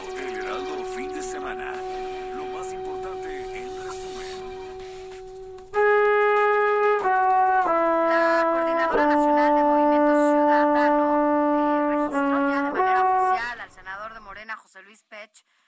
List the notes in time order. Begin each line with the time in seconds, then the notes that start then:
0.00 F#4
5.74 G#4
7.03 F#4
7.65 E4
8.94 D4
12.11 C#4
12.76 F#4